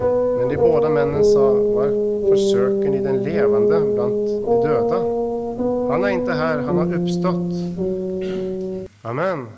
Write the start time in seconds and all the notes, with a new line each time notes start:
0.00 B3
0.57 A#3
1.13 G#3
2.22 G3
3.31 G#3
4.45 A#3
5.57 B3
6.68 F3
7.76 F#3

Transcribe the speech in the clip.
Men de båda männen sa, varför söker ni den levande bland de döda? Han är inte här, han har uppstått. Amen.